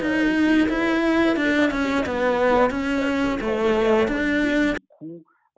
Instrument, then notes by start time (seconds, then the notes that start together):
cello
0.00 D#4
0.68 E4
1.36 D4
1.70 C#4
2.06 B3
2.70 C#4
3.40 A3
4.08 D4